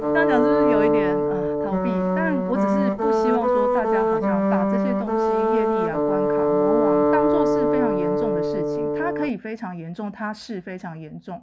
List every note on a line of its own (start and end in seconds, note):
0.00 1.69 D3
1.70 2.53 F#3
2.53 2.95 G3
2.97 3.39 A3
3.40 3.81 B3
3.81 4.20 A3
4.20 5.04 G3
5.06 5.90 A3
5.91 9.29 D3